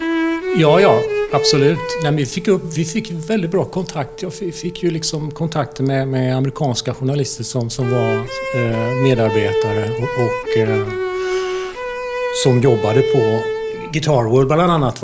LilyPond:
\new Staff \with { instrumentName = "violin" } { \time 4/4 \tempo 4 = 138 e'4 fis'8 a'4 gis'8 a'4 | b'4 a'2.~ | a'1~ | a'1~ |
a'2 g'4 c''4 | b'4 a'2 b'4 | a'8 g'8 fis'2 b'4~ | b'4 a'2. | }